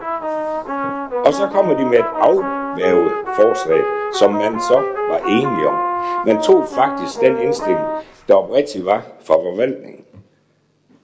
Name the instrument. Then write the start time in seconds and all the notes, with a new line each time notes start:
trombone
0.00 E4
0.21 D#4
0.67 C#4
1.09 B3
1.29 C#4
1.51 D#4
1.95 E4
2.14 D#4
2.39 C#4
2.80 G#4
3.25 F#4
3.70 G#4
4.12 F#4
4.31 D#4
4.54 F4
4.75 G4
4.95 G#4
5.22 F#4
5.43 F4
6.27 D#4
6.70 C#4
7.15 A#3
7.60 D#4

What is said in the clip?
Og så kommer de med et afværget forslag, som man så var enige om. Man tog faktisk den indstilling, der oprigtigt var fra forvaltningen.